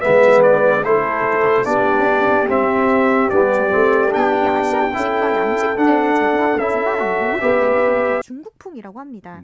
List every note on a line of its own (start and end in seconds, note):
0.00 0.84 G#3
0.00 0.83 B3
0.00 0.84 B4
0.00 0.41 E5
0.42 0.83 D5
0.84 1.65 A3
0.84 1.65 E4
0.84 1.66 A4
0.84 1.65 C5
1.65 2.47 B3
1.65 2.47 D4
1.65 4.95 G4
1.65 2.47 D5
2.48 3.30 C4
2.48 3.31 C4
2.48 3.29 E5
3.29 3.72 G3
3.29 3.70 B3
3.29 4.12 D5
3.70 4.15 A3
3.70 4.09 C4
4.09 4.95 B3
4.09 4.91 D4
4.09 5.77 G5
4.93 5.77 C#4
4.93 5.76 E4
4.93 7.40 A4
5.76 6.58 D4
5.76 6.58 F#5
6.58 7.40 C#4
6.58 6.98 E4
6.58 8.22 E5
6.98 7.39 F#4
7.40 8.22 B3
7.40 8.22 G4
7.40 8.22 B4